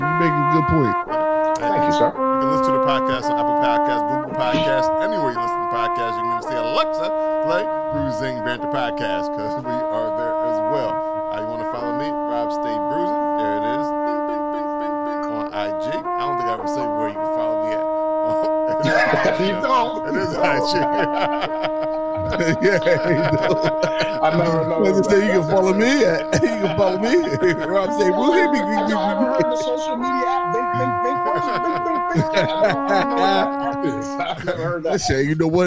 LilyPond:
\new Staff \with { instrumentName = "trombone" } { \time 4/4 \tempo 4 = 56 f'4 dis'8 d'8 c'4 d'4 | dis'4 f'4 dis'2 | d'4 dis'2 d'4~ | d'2~ d'8 dis'8 f'8 d'8 |
dis'2. d'4 | dis'1~ | dis'2 d'4 dis'4 | f'2 dis'8 cis'4. | }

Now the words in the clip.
you make a good point. Yeah. Thank you, sir. You can listen to the podcast on Apple Podcasts, Google Podcasts, anywhere you listen to podcasts. You can even see Alexa play Bruising Banter Podcast because we are there as well. Uh, you want to follow me, Rob Stay Bruising? There it is. Bing, bing, bing, bing, bing on IG. I don't think I ever say where you can follow me at. Oh, it is IG, You though. don't. It You is don't. Yeah, you know. I never know. Like I say, you can follow me. At, you can follow me. Rob say, Have "Boozy, big, big, y'all ever heard the social media app Bink Bink Bink? Where's Bink Bink Bink? I don't, I don't know what that app is. I've never heard that. Listen, you know what?